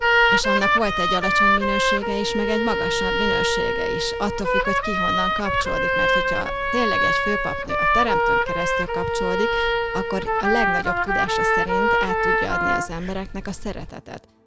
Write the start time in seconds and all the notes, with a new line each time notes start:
0.00 A#4
0.43 C5
0.60 D5
0.81 D#5
1.21 D5
1.60 C5
2.01 A#4
4.43 B4
4.64 C#5
4.82 D#5
5.43 C#5
5.64 C5
6.44 C#5
7.68 D5
8.07 A#4
8.45 C5
8.87 A#4
10.25 A4
10.43 G4
10.84 F4
11.07 G4
11.27 A4
11.67 A#4
12.07 A4
12.47 F4